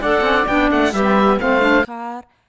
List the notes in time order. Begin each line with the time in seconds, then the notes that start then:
0.00 D4 A4 D5 F#5
0.20 C4
0.46 B3 D4 G5
0.71 A3 F#5
0.92 G3 G4 B4 E5
1.39 A3 C4 C5 F5
1.60 D4